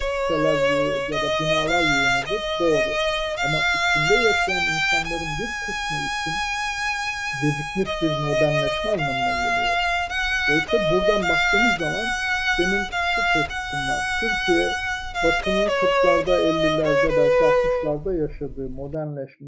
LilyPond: \new Staff \with { instrumentName = "violin" } { \time 4/4 \tempo 4 = 107 cis''2 dis''4 f''4 | dis''2 f''2 | g''4 gis''2.~ | gis''2 dis''2 |
f''2 fis''4 dis''4 | f''4 fis''2 f''4 | fis''2. f''8 dis''8 | cis''4 dis''4 cis''8 b'4. | }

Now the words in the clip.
siteler ya da binalar yığınıdır. Doğru. Ama içinde yaşayan insanların bir kısmı için gecikmiş bir modernleşme anlamına geliyor. Dolayısıyla buradan baktığımız zaman benim şu tespitim var. Türkiye Batı'nın 40'larda, 50'lerde, belki 60'larda yaşadığı modernleşme,